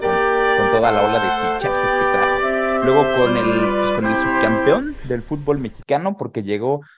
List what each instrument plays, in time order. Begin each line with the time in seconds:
0.00 bassoon A#3, clarinet G4, oboe D5, flute G5
0.80 bassoon A3, clarinet A4, oboe C5, flute F#5
1.59 bassoon B3, clarinet G4, oboe D5, flute G5
2.41 bassoon C4, flute E5
2.80 oboe C5
3.19 bassoon G3, clarinet F4, flute D5
3.62 oboe B4
3.99 bassoon C3, clarinet E4, oboe G4, flute C5